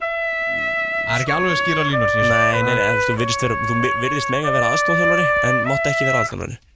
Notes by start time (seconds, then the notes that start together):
0.01 E5
1.27 C#5
1.91 D5
2.52 B4
3.16 C#5
4.43 D5
5.65 E5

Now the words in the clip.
Það er ekki alveg að skýra línur þessu. nei, nei, nei, þú þú virðist mega að vera aðstofþjálfari en mátt ekki vera aðstofþjálfari